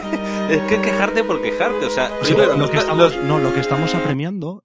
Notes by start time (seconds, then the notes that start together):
0.00 G3 D#4 A#4 D#5
0.52 C#5
1.05 G#3 B4
1.56 G#4
1.83 A#4
2.08 G#4 B4 D#5
2.60 F#4 A#4
3.10 C#4 F4 G#4 F5
3.63 C4 D#4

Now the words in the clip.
es que es quejarte por quejarte. O sea, O sea, primero, lo los- que estamos, los- no, lo que estamos apremiando